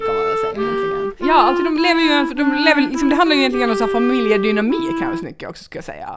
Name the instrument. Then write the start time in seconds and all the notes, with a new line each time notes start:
clarinet
0.00 A4
0.55 G4
1.19 F4
1.74 E4
2.33 D4
2.91 E4
3.21 F#4
3.50 G4
4.66 E4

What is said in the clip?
kan man väl säga egentligen. Ja, alltså de lever ju, de lever, liksom, det handlar ju egentligen om så här familjedynamik ganska mycket också skulle jag säga.